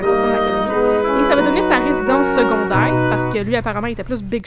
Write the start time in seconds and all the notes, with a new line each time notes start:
0.00 G3 A#3 D#4 D#5
0.68 G#3 B3 B4
1.03 C#4 E4
1.35 F#3 D#4 F#4
2.04 C#4 A#4
2.70 B2 D#4 B4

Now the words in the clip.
important de la colonie. Et ça va devenir sa résidence secondaire, parce que lui, apparemment, il était plus big